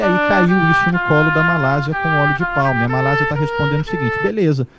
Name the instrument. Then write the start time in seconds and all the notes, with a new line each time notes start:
oboe
0.01 D4
0.47 G4
0.93 F4
1.91 G4
2.39 F4
2.63 G4
2.88 A4
3.34 A#4
3.86 A4